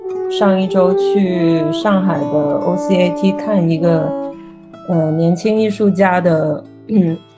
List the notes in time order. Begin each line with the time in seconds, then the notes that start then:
0.00 F#4
0.66 G4
1.24 E4
1.88 D4
3.73 C#4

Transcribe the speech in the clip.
上一周去上海的 OCAT 看一个 呃年轻艺术家的嗯